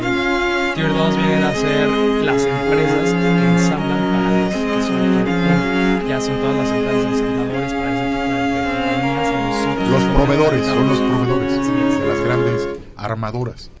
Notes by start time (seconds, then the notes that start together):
0.00 C#4 F4 F5
0.75 F#3 A#4 D#5
1.52 G#3 C4 G#4
2.26 C#3 C#4 F5
2.65 D#3
3.00 F3
3.76 F#3 A#4 D#5
4.51 G#3 C4 G#4
4.89 F#3
5.24 F3 C#4 F5
5.62 F#3
6.00 G#3 C4 D#5
7.50 C#4 F5
8.64 C4
9.01 A#3 A#4
9.37 G#3
9.77 F#3 D#5
10.14 D#3
10.52 G#3 C4 G#4
10.87 F#4
11.27 C#3 C#4 C#5
11.65 D#4
12.00 G#3 F4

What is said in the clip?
1. Tier 2 vienen a ser las empresas que ensamblan para los que son Tier 1. Ya son todas las empresas ensambladores para ese tipo de, de compañías y nosotros... Los proveedores, son los proveedores. Así es. De las grandes armadoras.